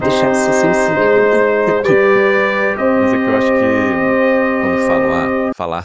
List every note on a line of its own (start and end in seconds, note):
0.00 0.93 C4
0.00 1.83 D#4
0.00 0.92 G4
0.00 1.83 C5
0.92 1.82 G#3
0.92 1.84 C5
1.82 2.74 G3
1.82 5.52 G4
1.82 2.76 B4
1.82 2.75 D5
2.77 5.52 C4
2.77 5.52 C5
2.77 5.52 D#5